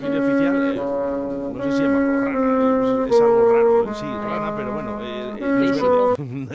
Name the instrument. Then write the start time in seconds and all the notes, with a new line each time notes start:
bassoon
0.00 C#4
0.75 C#3
1.57 C#4
2.31 C4
3.08 A#3
3.84 G#3
5.38 C#4
5.78 B3